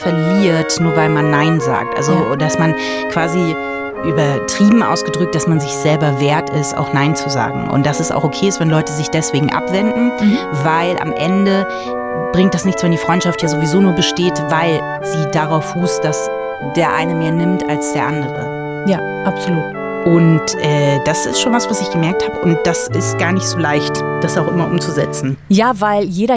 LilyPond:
<<
  \new Staff \with { instrumentName = "trumpet" } { \time 4/4 \tempo 4 = 76 fis''4 f''8 dis''8 cis''4 dis''4 | f''4 dis''2 f''4~ | f''2. fis''4~ | fis''2. d''4 |
e''4 fis''8 g''8 a''4 g''4~ | g''2 fis''2 | g''4 e''4 a''4 e''8 fis''16 g''16 | fis''4 e''8 d''2~ d''8 | }
  \new Staff \with { instrumentName = "horn" } { \time 4/4 dis''8 cis''8 b'4 ais'4 gis'4~ | gis'1~ | gis'2. ais'4 | b'4 ais'4 cis''4 b'4 |
a'2 d''2 | c''4 b'4 a'2 | b'4 a'2 b'4 | a'4 g'8 fis'2~ fis'8 | }
  \new Staff \with { instrumentName = "trombone" } { \time 4/4 ais'4 gis'8 fis'8 f'4 dis'4 | cis'4 c'2 cis'4~ | cis'1 | dis'4 cis'4 fis'2 |
e'4 d'8 e'8 fis'4 g'8 fis'8 | e'4 d'2.~ | d'4 cis'4 d'2~ | d'8 b8 cis'4 a2 | }
  \new Staff \with { instrumentName = "tuba" } { \time 4/4 dis'4 gis4 ais4 c'4 | cis'4 gis2 cis4~ | cis4 cis'4 b4 ais4 | b4 fis4 ais4 b4 |
cis'4 d'4 d4 g4 | a4 b8 c'8 d'4 d4 | g2 fis4 g4 | a4 a,4 d2 | }
>>